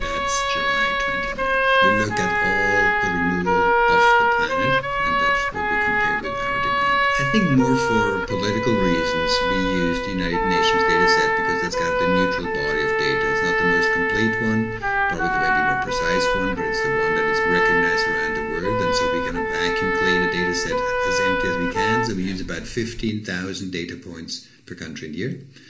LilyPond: \new Staff \with { instrumentName = "oboe" } { \time 4/4 \tempo 4 = 87 cis''2 c''4 gis'4~ | gis'4 ais'4. c''8 cis''4 | gis'4 cis''2 ais'4 | b'2. a'4~ |
a'4 b'4 a'2~ | a'4. g'8 fis'4 b'4 | a'2. b'4 | a'2 b'4. a'8 | }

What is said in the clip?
that's July 29th. We look at all the renewal of the planet, and that's what we compare with our demand. I think more for political reasons, we use the United Nations data set because that's got the neutral body of data. It's not the most complete one, probably the maybe more precise one, but it's the one that is recognized around the world, and so we kind of vacuum clean a data set as empty as we can. So we use about 15,000 data points per country and year